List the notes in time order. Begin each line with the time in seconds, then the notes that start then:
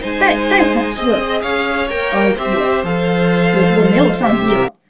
0.00 G#3 D#4 C5 G#5
0.94 C4 G#4 D#5
1.42 C#4 C#5 F5
1.89 A#3 A#4 G5
2.34 C4 G4 C5 E5
2.83 F3 A4 F5
4.21 C3 G4 E5
4.47 A#4